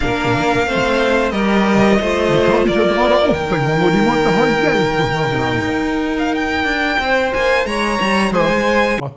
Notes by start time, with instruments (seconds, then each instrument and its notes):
0.00 cello A#3, viola D4, violin A#4 F5
0.67 cello A3, viola C4, violin C5
1.30 cello G3, viola G4, violin A#4 D#5
2.00 cello A3, viola F4, violin C5
2.67 cello A#3, violin A#4 D5
3.31 cello D#3, viola D#4, violin G5
5.31 cello D#4
6.18 violin F5
6.35 violin G5
6.64 cello D4
6.98 cello C4, violin C5
7.33 cello A#3, violin G#5
7.65 cello G#3, violin C#5 A#5
8.01 cello G3
8.31 cello G#3, violin C5 G#5